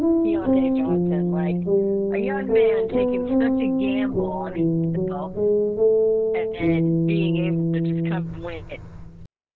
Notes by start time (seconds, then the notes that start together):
0.00 E4
0.45 C4
0.86 F3
1.65 G3
2.48 A3
2.92 B3
3.28 C4
4.14 F#3
4.55 E3
4.95 F#3
5.35 G#3
5.76 A3
6.59 E3